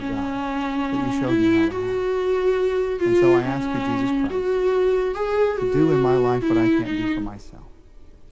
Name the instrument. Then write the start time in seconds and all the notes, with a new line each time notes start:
viola
0.00 C#4
1.28 E4
1.71 F#4
2.99 F4
3.44 C#4
4.30 F#4
5.14 G#4
5.57 F#4
6.41 E4
6.84 D#4